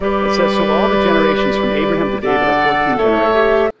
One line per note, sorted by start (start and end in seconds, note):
0.00 2.21 G3
0.00 2.22 G4
0.00 2.21 B4
0.00 2.21 D5
2.21 2.97 D3
2.21 3.33 A4
2.21 2.95 D5
2.21 2.97 F#5
2.97 3.71 A3
2.97 3.71 C#5
2.97 3.71 E5
3.33 3.70 G4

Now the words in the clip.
It says, So all the generations from Abraham to David are 14 generations.